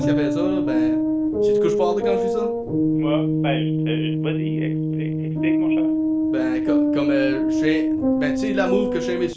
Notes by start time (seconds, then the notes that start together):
0.00 D4
0.66 D#4
1.33 G#3
2.00 A#3
2.68 D#3
5.35 D#4
6.66 D4
7.31 D#4
8.01 C4
8.65 B3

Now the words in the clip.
ils appellent ça, là, ben... C'est du coup je parle de quand je dis ça? Moi, ben, je te- vas-y, expli- explique, mon cher. Ben, co- comme... Euh, ben, tu sais la move que Sheamus